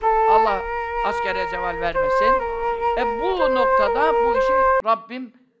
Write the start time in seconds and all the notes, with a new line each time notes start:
0.01 A4
0.46 A#4
1.93 C5
2.39 A#4
3.38 C5
3.86 A#4
4.34 C5